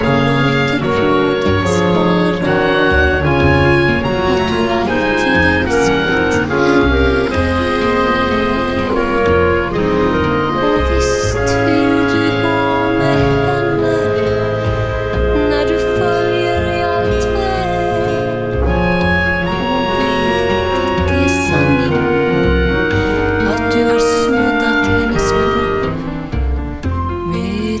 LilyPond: <<
  \new Staff \with { instrumentName = "oboe" } { \time 4/4 \tempo 4 = 74 f''4 cis''2 fis''4 | gis''4 ais''4 gis''4 fis''4 | f''4 dis''2 cis''4 | dis''2 f''2~ |
f''4 dis''2.~ | dis''2. gis''4 | ais''2 gis''4 fis''4~ | fis''4 f''8 dis''8 f''4 dis''4 | }
  \new Staff \with { instrumentName = "clarinet" } { \time 4/4 cis''4 ais'4 cis''2~ | cis''2 c''4 ais'4 | gis'8 ais'8 c''2 ais'4 | gis'8 ais'8 c''4 cis''2~ |
cis''4 c''2.~ | c''2. cis''4~ | cis''2~ cis''8 b'8 ais'4~ | ais'1 | }
  \new Staff \with { instrumentName = "clarinet" } { \time 4/4 gis'4 fis'4 gis'4 fis'4 | f'4 fis'8 f'8 dis'4 cis'8 dis'8 | f'8 g'8 gis'2 f'4 | dis'4 gis'2.~ |
gis'1~ | gis'1~ | gis'8 fis'2 f'4. | dis'2 d'4 g'4 | }
  \new Staff \with { instrumentName = "double bass" } { \time 4/4 cis4 fis4 f4 dis4 | cis4 fis4 gis4 ais8 c'8 | cis'4 gis2 ais4 | c'4 gis4 cis'2 |
cis4 gis2.~ | gis2. f4 | fis8 gis8 ais8 c'8 cis'8 cis8 dis8 f8 | fis8 gis8 ais2 dis4 | }
>>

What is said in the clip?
hon låter floden svara att du alltid älskat henne. Och visst vill du gå med henne när du följer Du har snuddat hennes kropp med